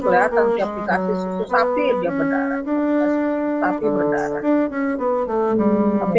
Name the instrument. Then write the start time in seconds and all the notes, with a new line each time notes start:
bassoon
0.00 B3
0.30 A#3
0.59 G#3
0.88 F#3
1.48 B3
2.05 C#4
2.64 D4
3.81 D3
4.41 D4
4.69 C#4
4.98 B3
5.26 A3
5.57 G3